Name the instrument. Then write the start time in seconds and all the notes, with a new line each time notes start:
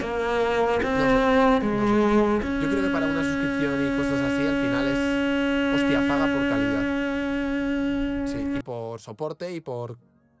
cello
0.00 A#3
0.82 C4
1.61 G#3
2.42 C#4